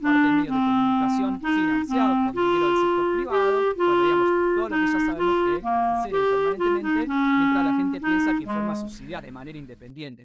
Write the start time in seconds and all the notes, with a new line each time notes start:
0.00 D4
0.46 C4
1.40 D#4
1.86 C4
2.33 F4
3.29 G4
3.75 F4
4.67 D#4
5.15 F4
5.61 A#3
6.10 G4
6.56 F4
6.80 D#4
7.05 C#4
7.99 D#4
8.42 G#3